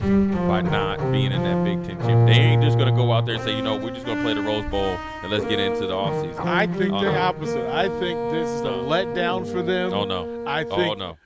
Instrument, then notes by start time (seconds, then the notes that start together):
double bass
0.00 G3
0.33 F3
0.67 D#3
1.00 C3
1.34 F3
2.01 A#2
3.37 C4
4.04 D4
4.71 D#4
5.41 A#3
6.04 D#3
6.42 F3
6.72 G3
7.09 D#3
7.42 A#3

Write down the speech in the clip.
by not being in that Big Ten champ. They ain't just going to go out there and say, you know, we're just going to play the Rose Bowl and let's get into the offseason. I think Oh, the no. opposite. I think this is a No. letdown for them. Oh, no. I Oh, think no.